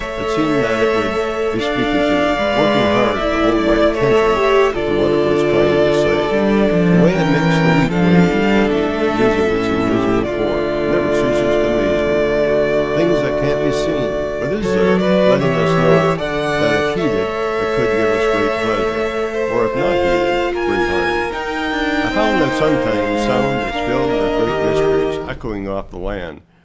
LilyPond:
<<
  \new Staff \with { instrumentName = "violin" } { \time 4/4 \tempo 4 = 76 e''2 f''2 | e''8 d''8 e''4 d''2~ | d''4 g''4 f''4 e''4~ | e''4 d''2.~ |
d''2~ d''8 cis''8 d''8 e''8~ | e''8 fis''4 e''2~ e''8~ | e''4 f''4 gis''4 g''4~ | g''4 f''4. dis''4. | }
  \new Staff \with { instrumentName = "violin" } { \time 4/4 cis''2 d''2~ | d''4 cis''4 a'2~ | a'4 ais'4 a'2~ | a'8 g'8 f'2~ f'8. fis'16~ |
fis'2~ fis'8 a'8 b'8 cis''8~ | cis''8 d''4 cis''2~ cis''8~ | cis''8 c''4. ais'2 | c''2 ais'2 | }
  \new Staff \with { instrumentName = "viola" } { \time 4/4 a'2. b'4 | e'4 a'8 g'8 f'2 | d'4 cis'4 d'2 | cis'4 a2.~ |
a2~ a8 fis'4 g'8~ | g'8 a'2.~ a'8~ | a'4 f'2 dis'4~ | dis'2 d'4 g'4 | }
  \new Staff \with { instrumentName = "cello" } { \time 4/4 a2 d'4 gis4 | a2 d2 | g8 f8 e4 f8 g8 a4 | a,4 d2.~ |
d2~ d8 fis4 e8~ | e8 d4 a2~ a8~ | a2 ais4 dis'8 d'8 | c'8 ais8 gis4 ais4 dis4 | }
>>